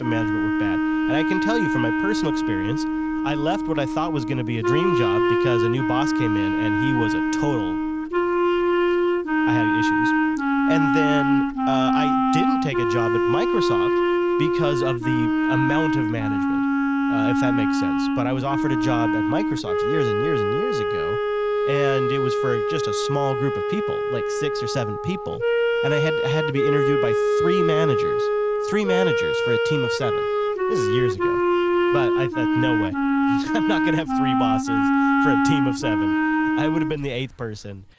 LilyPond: \new Staff \with { instrumentName = "clarinet" } { \time 4/4 \tempo 4 = 52 dis'1 | f'4 dis'2 f'4 | dis'4 cis'4 c'4 f'4~ | f'4 dis'4 cis'2 |
dis'4 gis'2.~ | gis'2 ais'4 gis'4~ | gis'4 ais'4 gis'8 fis'8 f'4 | dis'8 cis'8 dis'8 c'8 cis'4 dis'4 | }